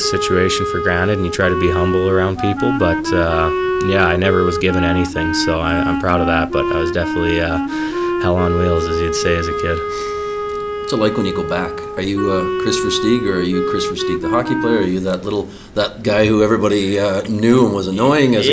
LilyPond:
\new Staff \with { instrumentName = "clarinet" } { \time 4/4 \tempo 4 = 129 gis'2. fis'4~ | fis'4 b8 cis'8 dis'8 e'8 fis'4~ | fis'4 gis'4 cis'4 dis'4 | cis'4 c'4 f'4 dis'4 |
cis'8 dis'8 f'4 gis'2~ | gis'1~ | gis'2 fis'2~ | fis'4 gis'4 fis'8 e'8 dis'4 | }